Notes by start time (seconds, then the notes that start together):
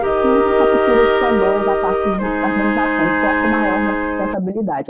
0.00 D#3 G4 A#4 D#5
2.18 G#3 D#4 G#4 C5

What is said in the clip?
e captura de CO2, a parte de descarbonização, foco maior na sustentabilidade.